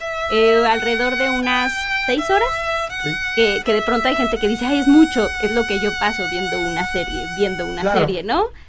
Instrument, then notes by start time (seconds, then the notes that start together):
violin
0.00 E5
0.70 F#5
1.42 G5
2.17 E5
2.89 F#5
3.65 E5
4.36 F#5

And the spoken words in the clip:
Eh, alrededor de unas seis horas. Que, que de pronto hay gente que dice, ay, es mucho, es lo que yo paso viendo una serie, viendo una serie, ¿no?